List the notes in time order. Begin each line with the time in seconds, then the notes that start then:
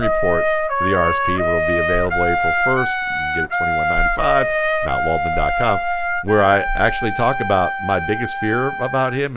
0.00 D#5
0.69 C#5
1.37 D#5
2.10 F5
2.76 F#5
3.50 F5
4.18 D#5
4.87 F5
6.27 G5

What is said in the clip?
report for the RSP, which will be available April 1st. You can get it 21.95, mattwaldman.com where I actually talk about my biggest fear about him